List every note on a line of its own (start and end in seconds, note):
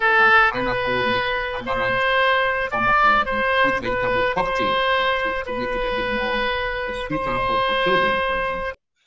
0.00 0.53 A4
0.53 1.62 B4
1.65 2.70 C5
2.70 3.25 D5
3.25 3.80 C5
3.83 4.35 B4
4.35 5.44 C5
5.46 7.09 B4
7.10 8.74 C5